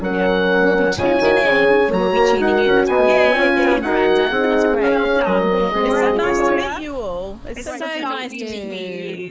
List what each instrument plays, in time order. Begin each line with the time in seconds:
0.00 bassoon F#3, horn C#4 A#4, oboe F#5
0.96 bassoon C#3, horn F4 C#5, oboe G#5
1.19 bassoon D#3, horn F#4
1.42 bassoon C#3, horn G#4
1.91 bassoon F#3, horn F#4, oboe A#5
2.13 bassoon A#3
2.39 bassoon D#4, horn A#4, oboe F#5
2.66 bassoon C#4
2.86 bassoon B3, horn D#5, oboe G#5
3.34 bassoon C#4, horn F4 C#5
3.57 horn B4
3.81 bassoon D#4, horn F#4 A#4, oboe F#5
4.27 bassoon C4, horn D#4 G#4
4.75 horn C#4, bassoon C#4, oboe F5
5.24 bassoon F#3, horn A#4, oboe D#5
5.50 horn C4
5.59 horn A#3
5.72 bassoon G#3, horn C4 G#4
6.20 bassoon C#3, horn F4, oboe C#5